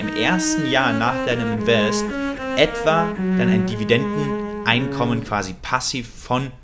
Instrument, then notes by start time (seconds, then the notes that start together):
cello
0.00 D#4
0.76 C#4
1.03 C4
1.32 A#3
1.57 G#3
2.10 C#4
2.37 C4
2.62 A#3
2.89 G#3
3.17 F#3
3.70 G#3
4.72 C#3